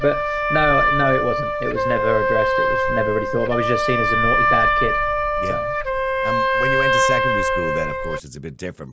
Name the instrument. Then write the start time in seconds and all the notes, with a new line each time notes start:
oboe
0.00 D5
1.74 C5
3.50 D5
5.84 C5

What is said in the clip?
But no, no, it wasn't. It was never addressed. It was never really thought of. I was just seen as a naughty, bad kid. Yeah. So. Um, when you went to secondary school, then of course it's a bit different.